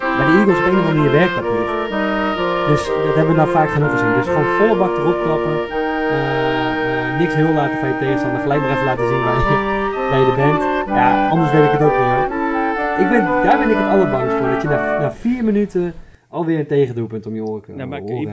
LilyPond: <<
  \new Staff \with { instrumentName = "flute" } { \time 4/4 \tempo 4 = 127 c''2. d''4 | dis''4 d''4 c''2 | ais'4 c''4 d''2 | g''1~ |
g''2 a''4 ais''4~ | ais''4 a''2 g''4 | fis''4 g''4 a''8 g''8 fis''4~ | fis''4 e''2 d''4 | }
  \new Staff \with { instrumentName = "oboe" } { \time 4/4 g'4 a'8 ais'8 c''4 ais'4~ | ais'2.~ ais'8 a'8 | f'4 a'4 ais'2~ | ais'1~ |
ais'2 c''4 d''4~ | d''4 dis''4 d''8 c''8 b'4 | c''4 d''4 a'2 | b'2 a'8 g'8 fis'4 | }
  \new Staff \with { instrumentName = "clarinet" } { \time 4/4 e'4 f'2. | dis'4 f'4 g'4 f'8. dis'16 | d'4 f'2. | dis'1~ |
dis'2. f'4 | g'2 fis'4 d'4 | a'4 g'8 fis'8 e'4 d'4~ | d'2 cis'4 a4 | }
  \new Staff \with { instrumentName = "bassoon" } { \time 4/4 c'4 f8 g8 a8 f8 ais8 a8 | g4 f4 dis4 f4 | ais,4 f4 ais4 ais,4 | dis1 |
dis'4 d'4 c'4 ais8 a8 | g4 c'4 d'4 g4 | a4 b4 cis'4 d'8 cis'8 | b8 a8 g4 a4 d4 | }
>>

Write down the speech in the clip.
Bij de Eagles op een of andere manier werkt dat niet. Dus dat hebben we nou vaak genoeg gezien. Dus gewoon volle bak erop klappen. Niks heel laten van je tegenstander. Gelijk maar even laten zien waar je, dat je er bent. Ja, anders weet ik het ook niet hoor. Ik ben, daar ben ik het allerbangst voor. Dat je na, na vier minuten alweer een tegendoelpunt om je oren, Nou, maar ik,